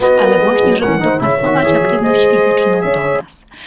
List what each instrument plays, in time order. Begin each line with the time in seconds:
0.00 tuba B3, trombone B3, horn F#4, trumpet D#5
0.20 tuba A#3
0.40 tuba G#3, horn G#4
0.62 tuba F#3
0.80 tuba E3, trombone C#4, horn A#4, trumpet F#5
0.99 tuba D#3, trombone D#4, horn C5
1.18 tuba C#3, trombone E4, horn C#5, trumpet E5
1.41 tuba D#3, trombone F#4
1.62 tuba E3, trombone G#4
1.81 tuba F#3
2.01 tuba G#3, horn C5, trumpet D#5
2.81 tuba C#4, horn C#5, trumpet E5